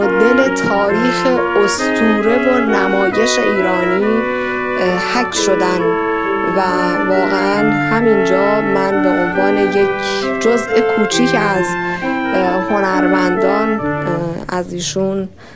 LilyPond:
<<
  \new Staff \with { instrumentName = "trumpet" } { \time 4/4 \tempo 4 = 135 ais'2 c''4 cis''4 | dis''4 e''4 fis''4 dis''4 | e''4 d''2.~ | d''4 cis''2 d''4 |
e''8 f''16 g''16 f''4 e''2 | fis''4 g''2 e''4 | f''4 g''4 a''4 g''4 | a''8 g''8 fis''4 e''4 d''4 | }
  \new Staff \with { instrumentName = "trumpet" } { \time 4/4 f'4 ais'4 a'4 ais'4 | gis'2 fis'4 b'4~ | b'8 ais'8 b'2 a'4 | b'4 a'2. |
ais'4 a'2.~ | a'4 g'4 b'4 c''4~ | c''2.~ c''8 ais'8 | a'1 | }
  \new Staff \with { instrumentName = "clarinet" } { \time 4/4 cis'2 f'2 | dis'4 cis'2 fis'4 | e'4 fis'2. | e'2. d'4~ |
d'2 cis'2 | d'2 g'2 | a'4 g'4 f'4 e'4~ | e'4 d'4 cis'4 d'4 | }
  \new Staff \with { instrumentName = "tuba" } { \time 4/4 ais4 fis4 f4 ais4 | c'4 cis'4 ais4 b4 | cis'4 b2 fis4 | gis4 a4 g4 fis4 |
g4 d4 a2 | d'4 b4 g4 c'8 b8 | a4 e4 f4 c'4 | cis'4 d'4 a4 d4 | }
>>